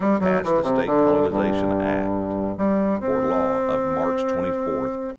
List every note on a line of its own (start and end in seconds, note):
0.00 0.20 G3
0.20 0.41 F#3
0.43 0.63 E3
0.63 0.84 C3
0.86 1.29 D3
1.30 2.57 G2
2.57 2.99 G3
2.99 5.14 C4